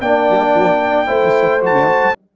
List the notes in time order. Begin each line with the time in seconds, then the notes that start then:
0.00 A#3 D4 D5 G5
1.06 A3 E4 C5
1.60 F#4 A5